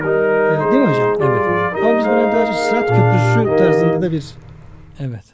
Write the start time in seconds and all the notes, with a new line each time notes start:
0.00 G3 D#4 A#4
0.59 G#3 G#4 C5
1.18 G3 F4 D5
1.44 F3
1.72 G3 D#4 A#4 D#5
2.03 G#3 C5 F5
2.30 A#3 A#4
2.60 G#4
2.88 A#2 D4
3.20 G4
3.44 D#3 A#3 D#5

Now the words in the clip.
E, değil mi hocam? Evet hocam. Ama biz buna daha çok sırat köprüsü tarzında da bir Evet.